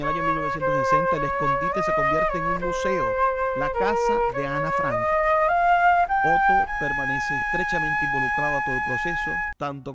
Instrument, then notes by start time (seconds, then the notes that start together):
flute
0.02 C#5
0.60 C5
1.15 C#5
1.73 D#5
2.29 C#5
2.60 C5
3.74 A#4
4.33 C#5
4.90 D#5
5.48 F5
6.08 G5
6.66 G#5